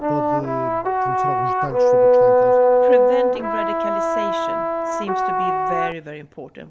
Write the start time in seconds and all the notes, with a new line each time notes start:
0.00 D4
0.43 E4
0.85 F#4
1.70 B3
3.39 E4
5.07 F#4